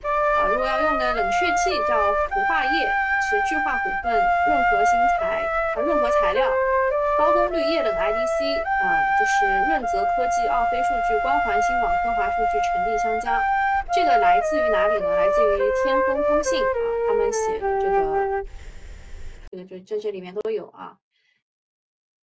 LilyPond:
\new Staff \with { instrumentName = "flute" } { \time 4/4 \tempo 4 = 104 d''4 dis''4 f''4 d''4 | g''2. f''4~ | f''4 e''4 d''4 c''4 | d''4 e''2 g''4~ |
g''4 f''2.~ | f''2. g''4 | f''4 dis''4 d''4 c''4 | d''8 c''8 ais'4 a'8 g'4. | }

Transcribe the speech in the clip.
啊，如果要用的冷却剂叫氟化液，是聚化股份、润和新材啊、润和材料。高功率液冷 IDC 啊，就是润泽科技、奥飞数据、光环新网、科华数据、成地香江。这个来自于哪里呢？来自于天风通信啊，他们写的这个，这个就这这里面都有啊。